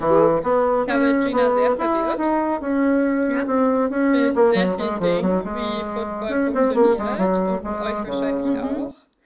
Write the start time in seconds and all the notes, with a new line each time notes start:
0.00 E3
0.42 B3
0.87 C#4
1.31 B3
1.78 E4
2.17 D#4
2.60 C#4
3.46 C4
3.90 C#4
4.35 A#3
4.54 F#3
4.77 G#3
4.99 F3
5.21 F#3
5.43 G#3
6.28 C#4
6.54 C4
6.74 A#3
6.98 G#3
7.17 F#3
7.63 G#3
8.05 C#3